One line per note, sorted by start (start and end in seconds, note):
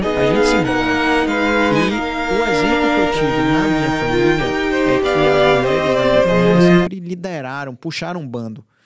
0.00 0.65 B3
0.00 2.50 D#4
0.00 0.63 G#4
0.00 0.33 D#5
0.35 0.64 F5
0.64 1.26 A#3
0.64 1.26 A#4
0.64 1.26 F#5
1.26 1.88 G#3
1.26 1.91 B4
1.26 1.73 F5
1.75 1.90 G#5
1.88 3.13 A#3
1.88 4.70 A#4
1.88 3.15 F5
2.50 3.13 D4
3.14 4.39 D#3
3.14 4.09 D#4
3.14 5.02 G5
4.10 4.38 F4
4.38 5.01 D#4
4.38 6.26 G4
4.70 5.01 C5
5.01 5.64 B3
5.01 5.61 D5
5.01 5.65 F5
5.61 6.24 C4
5.61 6.86 C5
5.61 5.95 D#5
5.95 6.26 D5
6.24 6.86 F3
6.24 6.57 G#4
6.24 6.87 D#5
6.57 6.87 F4